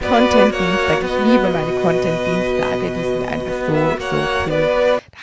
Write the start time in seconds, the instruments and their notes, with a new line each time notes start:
0.00 cello B3, viola F#4, violin B4 D5
0.50 cello A#3, violin C#5 F#5
1.01 cello B3, violin B4 D#5
1.54 cello B2
3.48 cello B3
3.73 violin E5
3.97 cello A#3, violin C#5 F#5
4.48 cello B3, violin B4 D5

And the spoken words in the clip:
Content-Dienstag. Ich liebe meine Content-Dienstage. Die sind einfach so, so cool. Da